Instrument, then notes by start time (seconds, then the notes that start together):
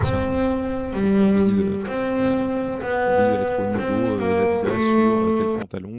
double bass
0.03 C4
0.93 G3
1.87 C4
2.81 B3
3.78 C4
4.18 A#3
4.69 A3